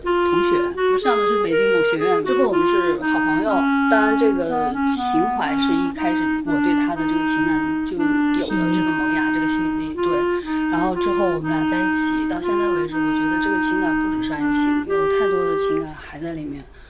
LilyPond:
\new Staff \with { instrumentName = "clarinet" } { \time 4/4 \tempo 4 = 121 f'4. fis'8 gis'4 ais'4 | gis'8 fis'8 f'4 dis'4 cis'4~ | cis'4 b8 cis'8 b4 cis'4 | dis'4 d'4 dis'2 |
d'4 dis'2. | f'4 dis'4 f'4 dis'4~ | dis'4 f'4 dis'2~ | dis'4 d'4 g'2 | }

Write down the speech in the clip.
同学，我们上的是北京某学院，之后我们是好朋友。当然，这个情怀是一开始我对他的这个情感就有的这个萌芽、这个吸引力。对，然后之后我们俩在一起到现在为止，我觉得这个情感不只是爱情，有太多的情感还在里面。